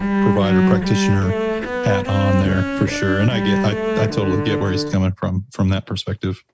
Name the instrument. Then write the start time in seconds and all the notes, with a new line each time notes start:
cello
0.00 G3
0.40 F#3
0.83 G3
1.22 A3
1.64 B3
2.05 C4
2.46 C#4
2.89 D4
3.30 G3
3.69 A3
4.09 D3